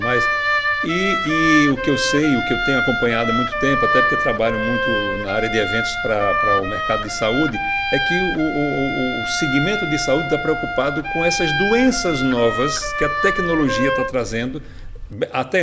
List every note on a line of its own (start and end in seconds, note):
0.00 0.88 D5
0.88 1.28 E5
1.28 1.72 D5
1.76 2.20 C5
2.22 3.08 F5
3.08 3.51 E5
3.51 4.39 D5
4.44 5.27 C5
5.27 6.15 F5
6.19 6.62 D5
6.62 7.06 D#5
7.07 7.51 F5
7.53 8.38 G5
8.38 11.03 F5
11.04 11.90 G5
11.90 12.34 F5
12.36 12.80 D#5
12.81 13.66 D5
13.66 14.10 C5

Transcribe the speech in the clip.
mais. E, e, o que eu sei, o que eu tenho acompanhado há muito tempo, até porque trabalho muito na área de eventos para o mercado de saúde, é que o, o, o segmento de saúde está preocupado com essas doenças novas que a tecnologia está trazendo até